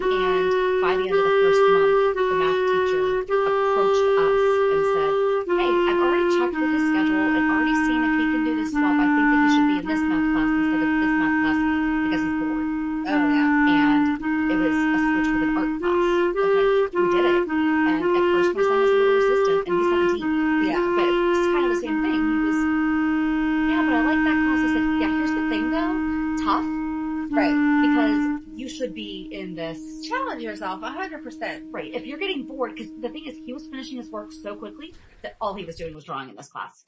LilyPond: \new Staff \with { instrumentName = "clarinet" } { \time 4/4 \tempo 4 = 55 fis'4 g'4 fis'4 g'4~ | g'4 f'4 dis'2 | d'4 dis'2. | d'4 dis'4. f'8 g'8 f'8 |
dis'8 f'8 g'4 f'8 dis'8 f'4 | dis'1~ | dis'4 d'4 dis'2~ | dis'1 | }